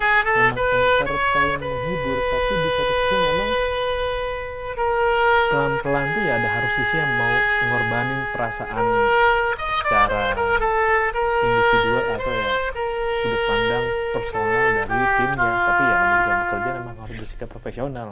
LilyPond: \new Staff \with { instrumentName = "oboe" } { \time 4/4 \tempo 4 = 113 gis'8 a'8 b'4 cis''4 b'4~ | b'1~ | b'4 ais'2 gis'4~ | gis'1~ |
gis'8 ais'4. dis''8 d''8 c''8 ais'8 | a'4 ais'2 c''4 | ais'2. a'4 | g'4 f'2. | }